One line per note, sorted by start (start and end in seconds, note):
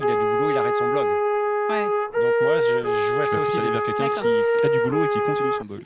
0.00 2.09 G#4
2.13 2.83 A#4
2.83 4.21 G#4
4.21 4.91 A#4
4.91 5.61 G#4